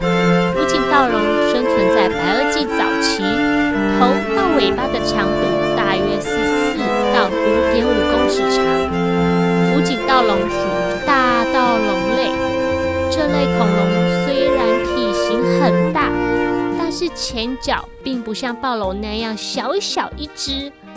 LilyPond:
<<
  \new Staff \with { instrumentName = "violin" } { \time 4/4 \tempo 4 = 113 f''4 e''4 d''4 c''4 | f''4 g''4 f''4 e''4~ | e''4 d''2~ d''8. f''16~ | f''8. e''8 d''8 c''4 d''4 e''16~ |
e''8. f''2. g''16~ | g''1~ | g''4 f''2 c''4 | d''4 c''4 ais'2 | }
  \new Staff \with { instrumentName = "horn" } { \time 4/4 c''2 a'2~ | a'2. ais'4 | a'8 g'8 f'2~ f'8. a'16~ | a'8. b'4 a'4. g'8.~ |
g'8. a'2 c''4 d''16~ | d''8. c''2.~ c''16~ | c''1~ | c''8 ais'4 a'8 f'2 | }
  \new Staff \with { instrumentName = "clarinet" } { \time 4/4 a'4 g'4 f'4 e'4 | d'4 e'4 d'2 | cis'4 a2~ a8. d'16~ | d'8. b4 e'4 d'4 c'16~ |
c'2~ c'8. f'4~ f'16~ | f'8. e'2.~ e'16~ | e'4 a'2 f'4~ | f'4.~ f'16 dis'16 d'2 | }
  \new Staff \with { instrumentName = "cello" } { \time 4/4 f4 c'4 d'4 a4 | d'4 cis'4 d'4 g4 | a4 d2~ d8. d'16~ | d'16 c'8 gis4 a4 b4 c'16~ |
c'8. f2 a4 ais16~ | ais8. c'2.~ c'16~ | c'4 f2 a4 | ais4 f4 ais,2 | }
>>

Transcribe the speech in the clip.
福井道龙生存在白垩纪早期，头到尾巴的长度大约是四到五点五公尺长。福井道龙属于大盗龙类，这类恐龙虽然体型很大。但是前脚并不像暴龙那样小小一只，